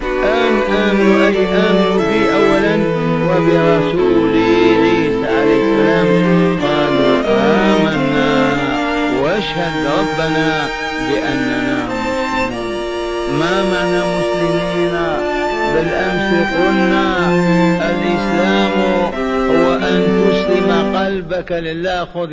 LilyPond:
<<
  \new Staff \with { instrumentName = "violin" } { \time 4/4 \tempo 4 = 91 b'4. cis''8 d''4 e''4 | b'2 a'2 | c''2 d''4 dis''4 | f''2 g''2~ |
g''2 a''4 ais''4~ | ais''2. a''4 | g''2 a''4 f''4~ | f''4 e''4 d''2 | }
  \new Staff \with { instrumentName = "violin" } { \time 4/4 fis'4 g'4 a'2~ | a'4 gis'4 e'2 | a'4. g'8 f'4 ais'4 | c''4 ais'2.~ |
ais'2 c''4 d''4~ | d''1~ | d''4 c''2. | b'4 g'4 a'4 g'4 | }
  \new Staff \with { instrumentName = "viola" } { \time 4/4 d'4. e'8 fis'4 e'4~ | e'8 b8 e'8 d'8 c'2 | e'4 dis'4 d'8 c'8 ais8 dis'8 | c'4 d'4 dis'2~ |
dis'2. f'4~ | f'1~ | f'4 e'4 f'8 e'8 d'4~ | d'4 c'2 b4 | }
  \new Staff \with { instrumentName = "cello" } { \time 4/4 b8 a8 g4 fis4 cis8 d8 | e2 a,2 | a8 g8 f4 ais8 a8 g4 | a4 ais4 dis2 |
dis'4 d'4 c'4 ais4~ | ais2. d'8 a8 | ais8 g8 c'4 f4 g4~ | g4 c'4 fis4 g4 | }
>>